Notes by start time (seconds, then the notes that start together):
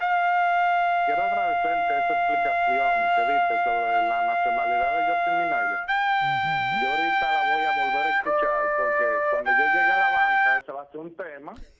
0.00 F5
5.88 G5
8.25 D5
9.45 G5